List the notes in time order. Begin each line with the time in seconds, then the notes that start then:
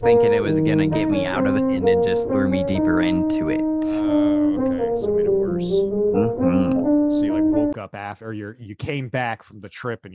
0.02 A#3
0.44 D#3
0.91 D#4
1.11 C#4
1.35 C4
1.82 A#3
2.28 C4
2.50 C#4
2.74 D#4
4.08 D4
4.56 C4
4.78 A#3
5.02 G#3
5.25 G3
5.46 F3
5.69 G3
5.90 G#3
6.13 A#3
6.38 C4
6.83 D4
7.28 D#4
7.52 D4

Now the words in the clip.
thinking it was gonna get me out of it, and it just threw me deeper into it. oh okay so it made it worse Mhm. So you like woke up after, or you're you came back from the trip, and